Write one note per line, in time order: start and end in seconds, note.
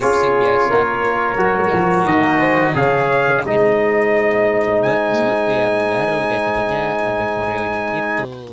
0.00 0.70 C#4
0.00 1.36 F4
0.00 0.70 G#4
0.00 2.05 C#5
0.70 1.36 A#3
0.70 2.39 A#4
1.36 1.71 F#3
1.36 2.74 F#4
1.73 2.04 F3
2.04 2.73 D#3
2.04 2.74 D#5
2.39 2.73 C5
2.74 3.43 C#3
2.74 3.43 G#4
2.74 3.44 C#5
2.74 3.45 F5
3.44 8.25 G#3
3.44 8.25 D#4
3.44 8.25 C5
3.44 4.82 D#5
4.82 8.25 G#5